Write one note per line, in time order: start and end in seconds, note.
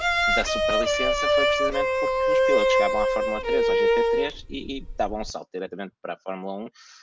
0.00 0.43 F5
0.45 0.85 D#5
0.85 1.71 D5
1.72 3.43 C5
3.43 4.29 A#4